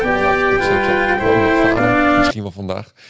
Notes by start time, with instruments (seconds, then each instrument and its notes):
0.00 tuba B3, cello G4, oboe D5, trumpet G5
0.59 tuba G3, cello F4, oboe B4
1.18 tuba A3, cello E4, oboe C5
1.74 tuba B3, cello D4, oboe D5, trumpet F5